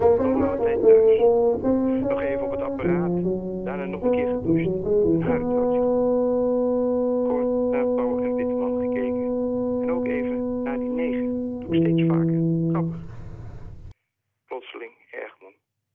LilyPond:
\new Staff \with { instrumentName = "tuba" } { \time 4/4 \tempo 4 = 149 ais8 c'8 cis'8 ais8 a4 ais4 | c'4 cis'2 f4 | fis2 b4 e8 fis8 | gis8 e8 b2.~ |
b1~ | b1~ | b1~ | b4 e2. | }